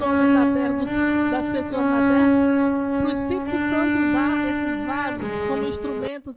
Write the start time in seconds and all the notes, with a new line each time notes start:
0.00 C#4
0.85 D4
1.72 C#4
3.45 D4
5.20 G#3